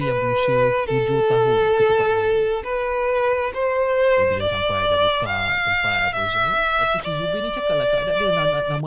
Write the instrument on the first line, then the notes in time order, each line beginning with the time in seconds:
violin
0.00 B4
0.86 A4
2.64 B4
3.53 C5
4.40 D5
5.25 F5
6.12 E5
7.03 D5